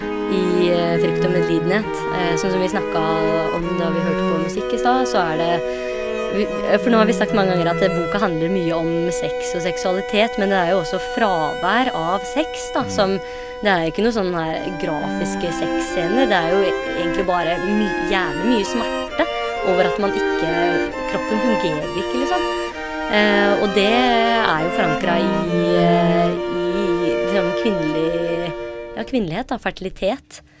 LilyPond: <<
  \new Staff \with { instrumentName = "violin" } { \time 4/4 \tempo 4 = 66 gis'2 ais'4 b'4 | cis''4 dis''2. | e''4 fis''2.~ | fis''1 |
g''2. gis''4 | ais''4 f''4 g''4 a''4 | ais''4 g''2 f''8 dis''8 | d''8 dis''8 d''2. | }
  \new Staff \with { instrumentName = "violin" } { \time 4/4 dis'4 gis'4 g'4 gis'4 | ais'4 b'2.~ | b'1~ | b'1~ |
b'4 c''2. | ais'8 dis''8 d''8 c''8 ais'4 c''4 | d''4 ais'4 dis''8 d''8 c''8 ais'8 | a'4 ais'2. | }
  \new Staff \with { instrumentName = "viola" } { \time 4/4 b2 dis'2 | fis'2. gis'4~ | gis'4 dis'2.~ | dis'1 |
d'4 e'8 f'8 g'8 e'8 f'4~ | f'4 ais'8 gis'8 g'8 f'8 dis'4 | f'4 dis'8 f'8 g'4 c'4 | f'1 | }
  \new Staff \with { instrumentName = "cello" } { \time 4/4 gis4 e4 dis4 gis4 | fis4 b4. a8 gis8 fis8 | e4 b2.~ | b1~ |
b8 g8 c'8 d'8 e'8 c'8 f'8 dis'8 | d'8 c'8 ais4 dis'8 d'8 c'4 | ais4 dis'8 d'8 c'8 ais8 a8 g8 | f4 ais2. | }
>>